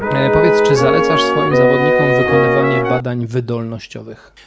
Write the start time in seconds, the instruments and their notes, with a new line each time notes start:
0.00 tuba G#3, trombone D#4, horn G#4, trumpet B4
0.75 tuba A#3, trombone C#4, trumpet C#5
1.12 horn F#4
1.49 trombone B3, tuba B3, trumpet D#5
2.26 tuba A#3, trombone C#4
2.63 trumpet E5
2.84 trumpet F#5